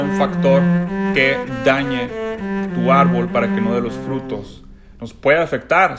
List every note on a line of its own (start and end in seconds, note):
0.00 0.29 G3
0.29 0.87 F3
0.87 1.17 G3
1.17 1.47 B3
1.47 1.77 C4
1.79 2.09 B3
2.09 2.38 A3
2.39 2.68 G3
2.68 3.28 F3
3.28 3.83 G3
3.83 4.42 C3